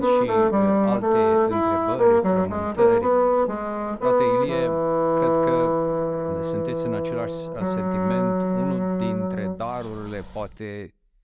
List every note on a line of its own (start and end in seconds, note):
0.00 0.25 B3
0.27 0.50 A3
0.50 1.00 G3
1.00 1.49 A3
1.49 1.97 E4
1.97 2.22 A#3
2.23 2.47 F#3
2.49 2.74 G#3
2.76 3.01 A#3
3.01 3.47 B3
3.47 3.96 G#3
4.00 4.47 B3
4.47 7.56 E3
7.59 9.57 F#3